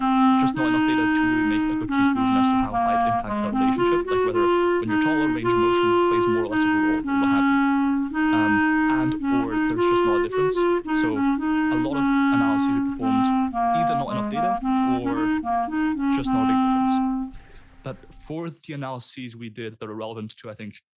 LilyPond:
\new Staff \with { instrumentName = "clarinet" } { \time 4/4 \tempo 4 = 111 c'4 dis'2~ dis'8 cis'8 | c'4 ais4 gis8 c'8 f'8 fis'8 | f'4 dis'4 f'2 | dis'4 cis'2 dis'4~ |
dis'4 cis'8 dis'8 f'4 fis'8 f'8 | dis'8 cis'8 dis'4 cis'2 | c'4 ais4 gis8 ais8 c'8. cis'16 | dis'8 ais8 dis'8 cis'8 c'2 | }